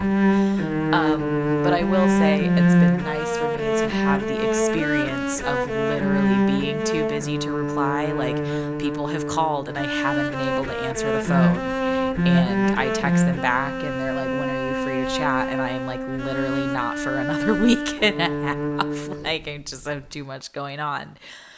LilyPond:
\new Staff \with { instrumentName = "cello" } { \time 4/4 \tempo 4 = 100 g4 dis4 d4 g4 | f4 ais4 a8 g8 a4 | d'8 cis'8 b8 a8 g4 a4 | d1~ |
d16 d'4 c'8 ais8 a8 f8 c'8.~ | c'16 f8 g8 a8 f8 c'4.~ c'16~ | c'2. cis'4 | d'2 d2 | }